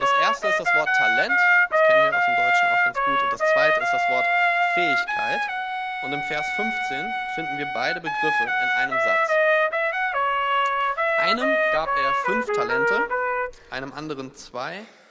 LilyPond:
\new Staff \with { instrumentName = "trumpet" } { \time 4/4 \tempo 4 = 142 cis''4 dis''8 f''8 fis''4 f''4 | dis''4 f''2 cis''4 | dis''4 f''2. | gis''4 fis''2.~ |
fis''2. gis''4 | fis''4 e''4 dis''4 e''8 fis''8 | cis''2 e''4 dis''4 | cis''4 b'8 gis'8 ais'4 b'4 | }